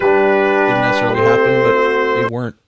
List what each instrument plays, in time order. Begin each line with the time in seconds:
0.00 tuba G3, trombone D4, horn G4, trumpet B4
1.14 tuba A3, trombone C4, trumpet C5
1.73 horn F#4